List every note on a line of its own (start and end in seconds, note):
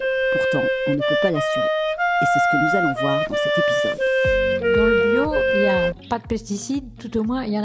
0.00 0.99 C5
0.99 1.32 D5
1.33 1.97 D#5
1.97 2.95 F5
2.95 3.28 D#5
3.31 3.97 D5
3.98 4.60 C5
4.60 5.26 A#4
5.30 5.92 C5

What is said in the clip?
Pourtant, on ne peut pas l'assurer. Et c'est ce que nous allons voir dans cet épisode. Dans le bio, il n'y a pas de pesticides, tout au moins il y en